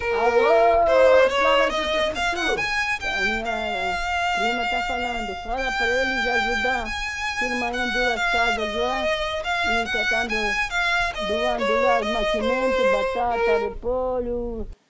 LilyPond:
\new Staff \with { instrumentName = "violin" } { \time 4/4 \tempo 4 = 140 ais'2 c''4 cis''4 | dis''4 f''8 fis''8 gis''4 g''4 | f''1~ | f''4 g''2. |
gis''2 fis''4 f''4 | dis''2 f''4 fis''4 | gis''4 f''4 dis''4 cis''4 | dis''4 c''2 ais'4 | }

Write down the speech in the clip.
Alô, Slava Jesus Cristo! A minha eh, prima está falando, fala para eles ajudar. Turma indo das casas lá e catando, doando lá mantimento, batata, repolho,